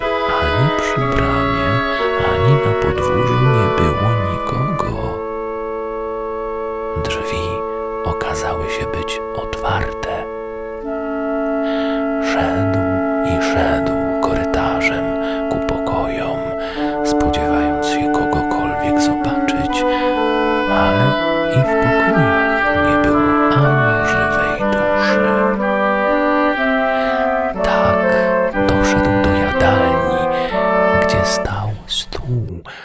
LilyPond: <<
  \new Staff \with { instrumentName = "flute" } { \time 4/4 \tempo 4 = 61 e''2. d''4~ | d''4 cis''2.~ | cis''2. e''4~ | e''1~ |
e''4 fis''2.~ | fis''4 e''2 d''4~ | d''4 b'8 c''8 d''4 e''4 | d''8 c''8 b'4 c''4 d''4 | }
  \new Staff \with { instrumentName = "oboe" } { \time 4/4 b'4 cis''2 b'4~ | b'4 a'2.~ | a'1~ | a'1~ |
a'1 | b'2 a'8 g'4 e'8 | fis'4 d'4 g'2 | a'4 g'2 a'4 | }
  \new Staff \with { instrumentName = "clarinet" } { \time 4/4 gis'2 fis'2 | e'1~ | e'2. cis'4~ | cis'1~ |
cis'4 d'2.~ | d'2 cis'4 d'4 | a4 g4. d'8 c'8 b8 | a4 d'4 c'8 b8 a4 | }
  \new Staff \with { instrumentName = "bassoon" } { \time 4/4 e'8 dis'8 cis'4 ais4 b8 a8 | gis4 a2.~ | a1~ | a1~ |
a4 d2 d'8 cis'8 | b8 a8 g8 e8 a4 d4~ | d4 g8 a8 b4 c'4 | fis4 g4 e4 fis4 | }
>>